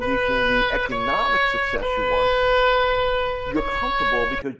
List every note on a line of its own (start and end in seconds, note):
0.00 0.88 B4
0.90 1.78 C#5
1.81 3.55 B4
3.55 4.42 C#5